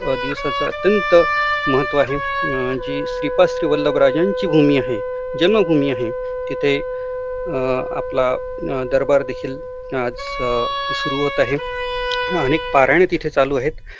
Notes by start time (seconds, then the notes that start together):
0.00 B4
0.35 C#5
0.71 D5
2.08 C#5
2.76 B4
10.17 C#5
11.57 B4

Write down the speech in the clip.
दिवसाचं अत्यंत महत्त्व आहे. जी श्रीपाद श्री वल्लभराजांची भूमी आहे जन्मभूमी आहे तिथे आपला दरबार देखील आज सुरू होत आहे. अनेक पारायण तिथे चालू आहेत.